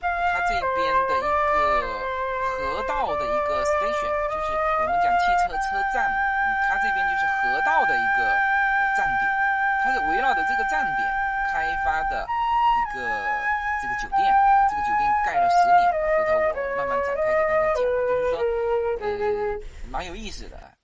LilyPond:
\new Staff \with { instrumentName = "flute" } { \time 4/4 \tempo 4 = 98 f''4 c''4 d''4 c''4~ | c''4 d''2 dis''4 | f''4 g''2.~ | g''1~ |
g''1 | ais''4 gis''2 g''4 | gis''4 f''4 dis''4 cis''4 | dis''4 b'4 ais'4 gis'4 | }